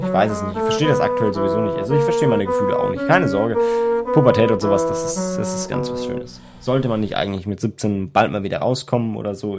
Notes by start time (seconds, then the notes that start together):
0.00 F#3
0.27 G#3
0.53 A3
0.81 B3
1.33 E3
1.88 A#3
2.44 B3
2.94 C#4
3.53 A#3
4.04 B3
4.60 E3
5.14 F#3
5.69 B2